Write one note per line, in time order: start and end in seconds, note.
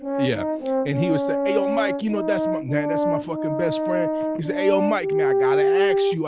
0.00 0.29 C#4
0.30 0.59 D#4
0.60 0.86 C4
0.86 2.03 C#4
2.06 2.64 D#4
2.68 3.24 D4
3.24 4.42 D#4
4.43 4.99 D4
4.99 6.17 G4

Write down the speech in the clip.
yeah. And he was saying, "Hey yo, Mike. You know that's my man. That's my fucking best friend." He said, "Hey yo, Mike. Man, I gotta ask you.